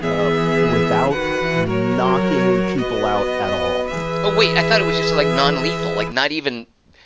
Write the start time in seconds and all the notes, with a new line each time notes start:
0.00 E3 B3 G#4 E5
1.10 D#3 F#4 B4 F#5
1.41 E3
1.66 F#3 A#4 C#5
2.78 B3 B4 D#5
3.87 E3 G#4 E5